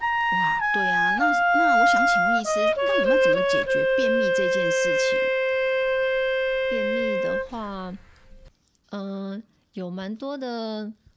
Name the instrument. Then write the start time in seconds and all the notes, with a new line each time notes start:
clarinet
0.00 A#5
0.60 G#5
1.19 F5
2.44 D#5
2.76 C#5
3.05 C5
3.34 C#5
3.66 C5